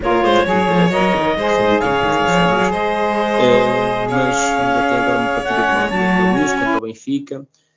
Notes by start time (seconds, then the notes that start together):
0.02 A#3 F4 A#4 C#5
0.23 G#3 C5
0.45 F#3 G#4 C#5
0.68 F3
0.90 F#3 A#4 D#5
1.15 D#3
1.36 G#3 G#4 C5
1.58 G#2
1.79 C#3 C#5 F5
2.02 D#3
2.27 F3
2.50 F#3
2.71 G#3 C5 D#5
4.08 C#4 C#5 F5
5.43 A3 C#4 F#5
5.70 G#3
5.89 F#3 F#4 A5
6.34 C#4 G#5
6.60 E4
6.73 B4